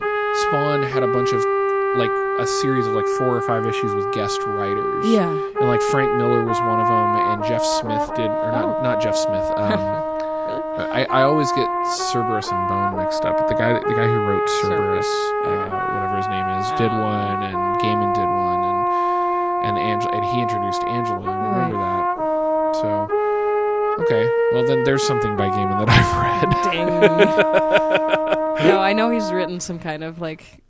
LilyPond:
\new Staff \with { instrumentName = "trombone" } { \time 4/4 \tempo 4 = 65 gis'4 g'2.~ | g'2 gis'4 f'4 | dis'8 d'16 dis'2.~ dis'16 | f'4 fis'8 f'8 dis'4 gis'4~ |
gis'4 fis'2 f'4~ | f'2. fis'8 f'8 | dis'4 gis'4 ais'4 gis'8 fis'8 | f'4 dis'2. | }